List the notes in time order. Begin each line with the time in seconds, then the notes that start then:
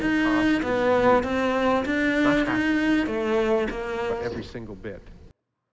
0.00 D#4
0.62 B3
1.23 C4
1.85 D4
2.46 D#4
3.06 A3
3.70 A#3